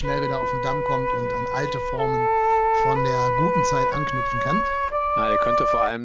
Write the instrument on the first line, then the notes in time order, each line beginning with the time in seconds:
flute
0.02 B4
1.98 A4
2.95 B4
3.91 C#5
4.90 D5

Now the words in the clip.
schnell wieder auf den Damm kommt und an alte Formen von der guten Zeit anknüpfen kann. Ja, der könnte vor allem